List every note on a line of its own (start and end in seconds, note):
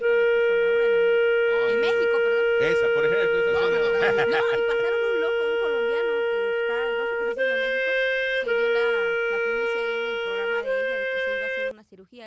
0.00 7.36 A#4
7.36 8.45 C5
8.46 10.63 A#4
10.63 11.71 C5